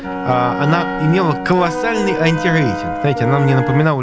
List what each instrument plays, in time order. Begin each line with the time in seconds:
0.00 bassoon F#3, clarinet C#4, oboe A#4, flute F#5
1.55 bassoon B3, clarinet D#4, oboe B4
1.92 bassoon A#3
2.32 bassoon G#3, flute F5
3.08 bassoon A#3, clarinet D4, oboe A#4
3.46 oboe G#4